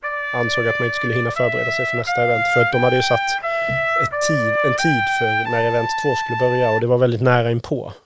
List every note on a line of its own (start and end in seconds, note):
0.02 1.35 D5
1.35 2.03 E5
2.06 2.72 F5
2.72 3.41 G5
3.42 4.10 E5
4.11 4.78 D5
4.78 5.45 G5
5.45 6.82 A5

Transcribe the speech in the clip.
ansåg att man inte skulle hinna förbereda sig för nästa event. För att de hade ju satt tid, en tid för när event två skulle börja och det var väldigt nära inpå